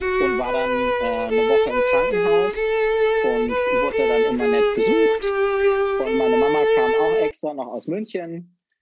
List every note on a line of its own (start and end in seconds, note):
0.00 0.43 F#4
0.43 1.28 B4
1.29 1.69 A4
1.69 2.11 B4
2.11 2.53 G#4
2.55 3.48 A4
3.48 3.91 B4
3.92 4.35 A4
4.39 4.77 G#4
4.77 5.20 A4
5.20 6.04 G4
6.04 7.31 A4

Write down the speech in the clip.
und war dann äh, eine Woche im Krankenhaus und wurde dann immer nett besucht. Und meine Mama kam auch extra noch aus München.